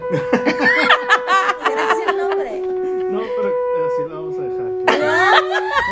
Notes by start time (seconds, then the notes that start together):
0.00 B4
1.63 A4
2.04 G4
2.50 F#4
3.25 B4
4.11 F#4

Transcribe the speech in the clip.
¿Será así el nombre? No, pero así lo vamos a dejar.